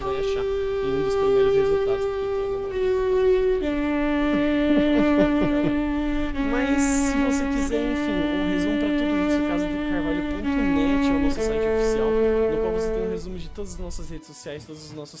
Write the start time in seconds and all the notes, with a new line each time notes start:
0.00 G4
2.71 F#4
3.61 D4
6.33 C#4
7.70 D4
10.43 C#4
11.36 A3